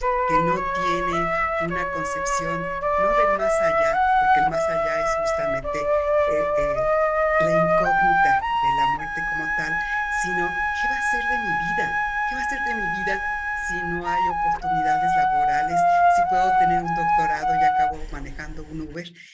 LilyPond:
\new Staff \with { instrumentName = "flute" } { \time 4/4 \tempo 4 = 107 b'4 cis''4 e''4 cis''4~ | cis''4 d''4 e''4 fis''4 | e''2 d''2 | dis''2 g''4 ais''4 |
gis''1~ | gis''1~ | gis''4 ais''8 gis''8 fis''2 | f''4 fis''4 gis''4 fis''4 | }